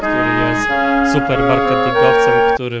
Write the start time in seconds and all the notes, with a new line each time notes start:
0.00 G#3 D#4 G#4 D#5
0.67 C#3 C#4 F5
1.30 C#4 G#4 C#5
1.62 C4
1.91 A#3 A#4 G5